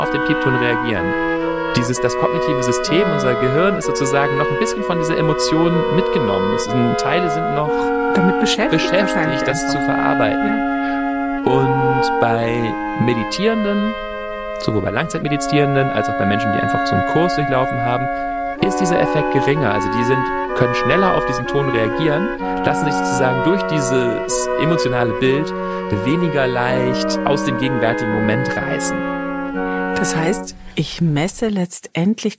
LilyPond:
<<
  \new Staff \with { instrumentName = "flute" } { \time 4/4 \tempo 4 = 63 b'4. cis''8 dis''4 e''4 | cis''4 dis''2 f''4 | fis''4 dis''4 f''2 | g''4 gis''4 dis''2 |
f''2.~ f''8 fis''8 | gis''8 a''4 gis''2 fis''8~ | fis''8 e''4 dis''8 cis''2 | dis''8 cis''8 b'4 cis''4 ais'4 | }
  \new Staff \with { instrumentName = "oboe" } { \time 4/4 fis'4 gis'8 ais'8 b'2 | cis''4 b'2. | ais'4 gis'2. | ais'4 c''2. |
cis''2.~ cis''8 b'8~ | b'8 cis''4 d''4 cis''8 b'8 ais'8~ | ais'4. b'4 ais'4.~ | ais'4 gis'2 fis'4 | }
  \new Staff \with { instrumentName = "clarinet" } { \time 4/4 dis'4 e'4 fis'4 gis'4 | fis'2. gis'4 | cis'4 dis'4 cis'2~ | cis'4 dis'4 gis'2~ |
gis'2.~ gis'8 fis'8~ | fis'2~ fis'8 f'4 cis'8~ | cis'8 fis'2.~ fis'8 | dis'2 cis'2 | }
  \new Staff \with { instrumentName = "bassoon" } { \time 4/4 b4 e4 b4 g8 gis8 | ais4 b4 ais4 gis4 | ais4 c'4 cis'2 | ais4 gis2. |
cis'2.~ cis'8 d'8~ | d'8 cis'4 b4 cis'4 fis8~ | fis4. b4 fis4. | g4 gis8 fis8 f4 fis4 | }
>>